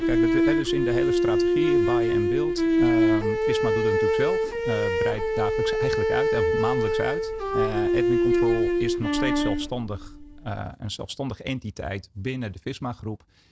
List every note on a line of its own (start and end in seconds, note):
0.00 0.65 E4
0.65 2.57 F4
2.57 3.21 E4
3.21 4.50 A4
4.51 5.15 A#4
5.17 7.39 A4
7.39 7.72 G4
7.72 9.01 F4
9.01 9.65 D4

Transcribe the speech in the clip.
Kijk, dat dat is in de hele strategie, buy en build. Ehm, Visma doet het natuurlijk zelf. breidt dagelijks eigenlijk uit, maandelijks uit. Admin Control is nog steeds zelfstandig, een zelfstandige entiteit binnen de Visma groep.